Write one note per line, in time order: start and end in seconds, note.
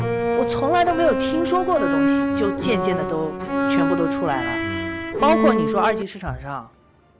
0.00 0.86 A#3
0.89 1.73 C4
1.73 2.59 C#4
2.62 3.46 F#3
3.46 4.29 C#4
4.29 5.14 E4
5.19 6.02 A3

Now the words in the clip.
我从来都没有听说过的东西，就渐渐的都全部都出来了。嗯包括你说二级市场上，